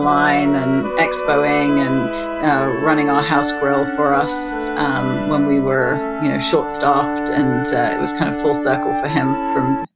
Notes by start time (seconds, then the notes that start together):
0.00 F#3 F#4 B4 E5
0.43 A#4
0.80 B3 B4 D5
1.23 A3
1.64 G#3 E4 E5
2.45 A3 A4 C#5
3.26 D4 F#5
3.70 C#4
4.10 B3 B4
4.50 A3
4.91 G3 E5
5.75 A3 C#4 A4
6.56 D3 D4 F#5
8.24 D4
8.65 G5
9.03 C#4 E4 A5